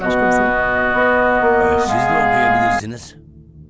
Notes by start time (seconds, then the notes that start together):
0.00 B2 B3 F#4 D#5
0.93 B3
1.41 A#3
1.85 G#3 G#4 F5